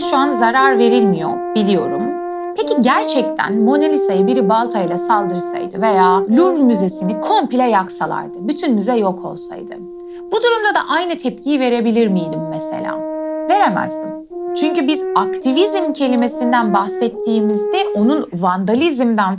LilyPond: \new Staff \with { instrumentName = "horn" } { \time 4/4 \tempo 4 = 105 f'4 g'4 f'2~ | f'8 d'8 dis'4 g'2 | f'2 g'4 c'8 d'8 | dis'4 f'2.~ |
f'1~ | f'4 dis'2.~ | dis'4 f'4 fis'4 dis'4 | cis'8 dis'8 f'8 fis'8 gis'2 | }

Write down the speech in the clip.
şu an zarar verilmiyor biliyorum. Peki gerçekten Mona Lisa'ya biri baltayla saldırsaydı veya Louvre Müzesi'ni komple yaksalardı, bütün müze yok olsaydı. Bu durumda da aynı tepkiyi verebilir miydim mesela? Veremezdim. Çünkü biz aktivizm kelimesinden bahsettiğimizde onun vandalizmden